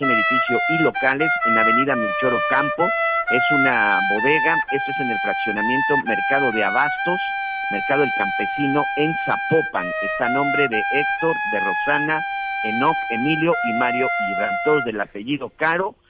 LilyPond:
\new Staff \with { instrumentName = "trumpet" } { \time 4/4 \tempo 4 = 129 e''4 f''4 g''8 f''8 e''4 | d''2 e''4 f''4 | g''4 a''4 g''2 | a''4 g''4 fis''4 g''4~ |
g''1~ | g''4 dis''4 f''4 g''4 | gis''2 g''2~ | g''4 f''2. | }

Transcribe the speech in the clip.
un edificio y locales en Avenida Milchoro Campo, es una bodega, esto es en el fraccionamiento Mercado de Abastos, Mercado del Campesino, en Zapopan. Está a nombre de Héctor, de Roxana, Enoc, Emilio y Mario Ibran, todos del apellido Caro,